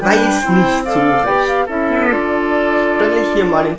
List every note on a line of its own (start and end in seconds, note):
0.00 0.42 G3
0.00 0.42 D4
0.00 0.40 B4
0.00 0.84 G5
0.40 1.25 C4
0.40 0.84 E4
0.40 0.82 C5
0.84 1.26 A4
0.84 1.65 D5
0.84 1.25 F5
1.25 1.66 B3
1.25 1.67 G4
1.25 1.46 G5
1.47 1.68 F5
1.65 2.10 C#4
1.65 2.09 E4
1.65 3.73 A4
1.65 2.10 E5
2.09 3.76 D4
2.09 3.76 F4
2.09 3.76 D5